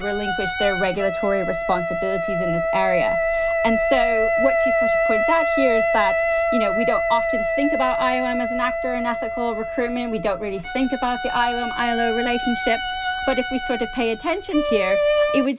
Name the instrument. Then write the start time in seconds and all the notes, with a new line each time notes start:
violin
0.00 F#5
0.98 E5
10.63 F#5
14.52 D5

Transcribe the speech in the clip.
relinquish their regulatory responsibilities in this area. And so what she sort of points out here is that, you know, we don't often think about IOM as an actor in ethical recruitment. We don't really think about the IOM ILO relationship. But if we sort of pay attention here, it would